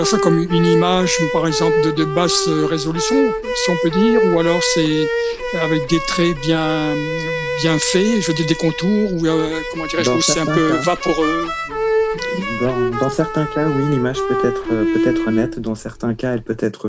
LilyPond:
\new Staff \with { instrumentName = "viola" } { \time 4/4 \tempo 4 = 123 g'4 a'4 b'4 a'4 | g'2 a'4 b'4 | a'4 b'4 ais'4 b'4 | cis''4 b'2.~ |
b'2. a'8 b'8 | cis''4. d''8 e''8 cis''8 d''8 e''8 | a'4 b'8 cis''8 fis'8 gis'8 a'4~ | a'4 g'4 e'2 | }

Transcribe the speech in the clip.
as ça comme une image, par exemple, de, de, basse résolution, si on peut dire, ou alors c'est avec des traits bien, bien faits, je veux dire des contours, ou euh, comment dirais-je, c'est un peu vaporeux. Dans, dans, certains cas, oui, l'image peut être, peut être nette. Dans certains cas, elle peut être